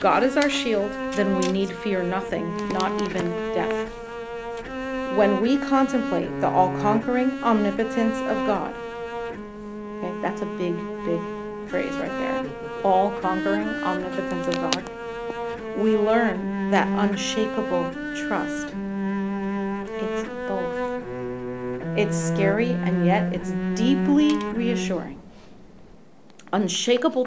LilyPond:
\new Staff \with { instrumentName = "cello" } { \time 4/4 \tempo 4 = 77 cis'4 c'4 ais4 gis4 | a4 ais4 c'4 cis'4 | cis4 cis'4 c'4 ais4 | gis2. cis'8 c'8 |
ais4 dis'8 d'8 c'4 ais4 | a4 g4 c'4 d'4 | g4. a8 b4 b,4 | e4 f4 fis4 gis8 fis8 | }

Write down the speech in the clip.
God is our shield, then we need fear nothing, not even death. When we contemplate the all conquering omnipotence of God, okay, that's a big, big phrase right there. All conquering omnipotence of God, we learn that unshakable trust. It's both. It's scary and yet it's deeply reassuring. Unshakable